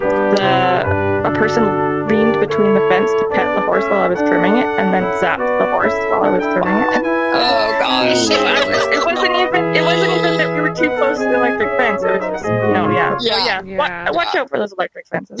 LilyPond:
<<
  \new Staff \with { instrumentName = "trumpet" } { \time 4/4 \tempo 4 = 145 g'4. a'8 b'4 a'4~ | a'4 d''4 cis''2 | d''4 e''4 fis''2~ | fis''4 d''4 e''4 fis''8 g''8 |
a''4 gis''4 a''4 gis''8 fis''8 | e''2 dis''4 e''4~ | e''2 fis''4 gis''4 | e''4 dis''8 e''16 fis''16 dis''4 cis''4 | }
  \new Staff \with { instrumentName = "horn" } { \time 4/4 d'4 e'8 fis'8 g'4 fis'4~ | fis'4 g'4 a'2~ | a'8 gis'8 a'2.~ | a'4 b'4 a'2 |
b'2 cis''4 dis''4 | cis''2 b'2~ | b'2 dis''8 cis''8 dis''4 | cis''4. c''16 ais'16 c''4 gis'4 | }
  \new Staff \with { instrumentName = "trombone" } { \time 4/4 b4 c'4 d'2~ | d'2 e'2 | d'4 cis'4 d'2 | e'4 fis'4 e'4 d'8 e'8 |
fis'4 e'2 dis'4 | gis'4 g'4 fis'4 gis'4~ | gis'2 b'8 a'8 gis'4~ | gis'4 a'8 dis'8 gis'8 fis'8 f'4 | }
  \new Staff \with { instrumentName = "tuba" } { \time 4/4 g4 c4 g,4 d4~ | d4 ais4 a2 | b4 a4 d'2 | cis'4 b4 cis'4 d'4 |
dis'4 e'4 cis'4 c'4 | cis'8 b8 ais4 b4 e4~ | e2 b4 c'4 | cis'4 fis4 gis4 cis4 | }
>>